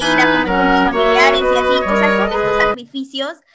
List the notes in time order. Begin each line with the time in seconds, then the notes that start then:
0.00 E3 D#4 B4 G#5
0.45 F#3 C#4 A#4 F#5
0.91 A#3 F#4 C#5 E5
1.39 B3 B4 D#5
1.80 G3 C#5
1.88 A#4
2.30 G#3 G#4 B4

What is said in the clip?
ir a comer con tus familiares y así, o sea, son estos sacrificios